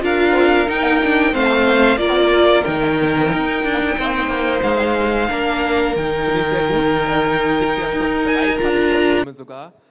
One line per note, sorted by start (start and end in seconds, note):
0.00 0.68 D4
0.00 0.66 F4
0.00 1.32 A#4
0.00 0.69 F5
0.66 0.99 D#4
0.66 1.34 D#4
0.66 1.34 G5
1.02 1.31 D4
1.31 1.96 A3
1.31 1.97 C4
1.31 1.98 C5
1.31 1.97 F5
1.96 2.62 A#3
1.96 2.63 F4
1.96 3.97 A#4
1.96 2.63 D5
2.64 3.32 D#3
2.64 5.29 D#4
2.64 4.62 G5
3.33 3.63 D#4
3.63 3.96 D4
3.98 4.27 C4
3.98 5.29 C5
4.27 4.60 A#3
4.63 5.29 G#3
4.63 5.95 F5
5.29 5.95 A#3
5.29 5.95 D4
5.29 9.24 A#4
5.95 7.92 D#3
5.95 8.59 D#4
5.95 8.26 G5
7.92 8.58 D#4
8.26 8.57 G#5
8.57 9.24 D4
8.57 9.24 F4
8.57 9.23 A#5